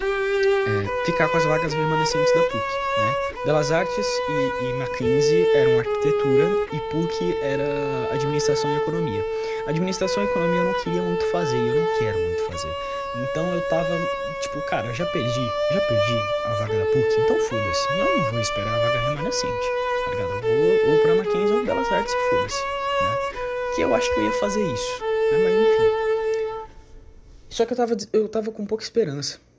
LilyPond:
\new Staff \with { instrumentName = "violin" } { \time 4/4 \tempo 4 = 72 g'4 b'4 ais'8 b'8 cis''4 | b'2 a'4 gis'4 | a'1 | b'4 a'2 cis''4~ |
cis''2 d''2 | a'4 cis''4 d''4 b'4~ | b'8 a'4 gis'8 ais'8 b'8 cis''4 | b'2 a'2 | }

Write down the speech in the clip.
é, ficar com as vagas remanescentes da PUC, né? Belas Artes e, e, Mackenzie eram arquitetura e PUC era administração e economia. Administração e economia eu não queria muito fazer e eu não quero muito fazer. Então eu tava, tipo, cara, já perdi, já perdi a vaga da PUC, então foda-se. Eu não vou esperar a vaga remanescente, tá ligado? Eu vou ou pra Mackenzie ou Belas Artes e foda-se, né? Que eu acho que eu ia fazer isso, né? Mas enfim. Só que eu tava, eu tava com pouca esperança